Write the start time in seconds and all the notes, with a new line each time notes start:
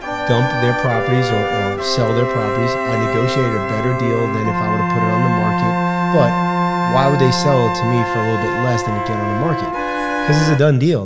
0.00 B3 D4 D5 G5
0.89 G4 F5
1.77 C4 C5 E5
3.54 C3
4.41 F3 F4 A5
7.96 F4
8.84 E4
9.73 D4 B4 G#5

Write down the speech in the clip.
dump their properties or, or sell their properties. I negotiated a better deal than if I would have put it on the market. But why would they sell it to me for a little bit less than to get on the market? Because it's a done deal.